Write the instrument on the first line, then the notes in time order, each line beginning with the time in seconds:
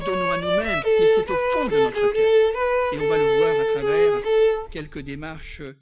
violin
0.00 C#5
0.42 D5
0.64 E5
0.83 A4
1.26 B4
1.70 A4
1.94 G#4
2.14 A4
2.54 B4
2.99 A4
3.80 G#4
4.24 A4